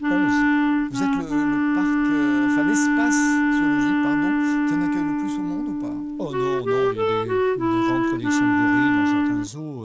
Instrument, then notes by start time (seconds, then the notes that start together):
clarinet
0.00 D4
0.90 C#4
1.28 D4
6.30 F#4
6.63 G4
6.95 A4
7.26 F#4
7.57 E4
8.20 D4